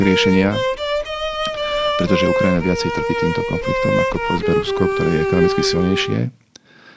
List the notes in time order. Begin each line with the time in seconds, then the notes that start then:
0.00 A#4
0.50 C5
0.77 D5
1.05 D#5
1.56 D5
2.06 C5
2.59 A#4
3.61 C5
4.14 A#4
4.41 G#4
4.65 G4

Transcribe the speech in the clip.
riešenia, pretože Ukrajina viacej trpí týmto konfliktom ako povedzme Rusko, ktoré je ekonomicky silnejšie.